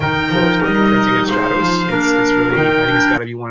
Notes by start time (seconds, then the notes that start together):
0.00 D#3 D#4 A#4 G5
0.29 F3
0.64 G3 D#5
1.27 G#3 C5 F5
1.61 F3
1.89 A#3 D4 A#4
2.54 D#3 D#4 G5
2.86 D4